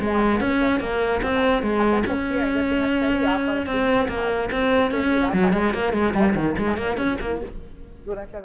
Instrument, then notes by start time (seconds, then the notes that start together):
cello
0.00 G#3
0.40 C#4
0.80 A#3
1.22 C4
1.62 G#3
2.06 C#4
3.66 C4
4.08 A#3
4.51 C4
4.91 C#4
5.32 F#3
5.53 G#3
5.73 A#3
5.93 G#3
6.13 G3
6.35 D#3
6.58 G#3
6.77 A#3
6.97 C#4
7.20 A#3